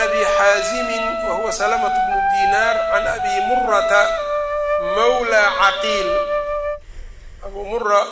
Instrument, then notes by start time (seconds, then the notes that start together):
flute
0.00 D5
0.52 E5
1.57 F#5
2.10 G5
2.59 E5
3.16 F#5
3.67 E5
4.17 D5
5.25 C#5
5.76 D5